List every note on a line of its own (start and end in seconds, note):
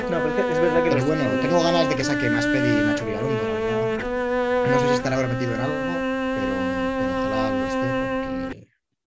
0.00 0.99 B3
0.99 1.99 C4
2.00 2.99 D4
2.99 3.99 A3
4.01 5.00 B3
5.00 8.50 C4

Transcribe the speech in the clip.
No, pero es que es verdad que Pero los- bueno, los- tengo ganas de que saque más peli Nacho Vigalondo, la verdad. No sé si estará ahora metido en algo, pero, pero ojalá lo esté porque,